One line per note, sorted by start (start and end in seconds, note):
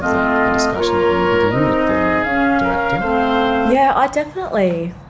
0.00 0.76 A3
0.00 0.75 C4
0.00 0.74 F4
0.00 0.76 D#5
0.74 1.51 A#3
0.74 1.51 F4
0.74 1.86 A#4
0.74 1.50 C#5
1.50 2.25 C4
1.50 2.26 D#4
1.50 2.23 D#5
1.87 2.62 G#4
2.23 3.00 C#4
2.23 3.03 C#4
2.23 3.73 F5
2.63 3.00 A#4
3.00 3.75 A3
3.00 3.75 C4
3.00 3.75 C5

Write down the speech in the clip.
Is that a discussion that you begin with the director? Yeah, I definitely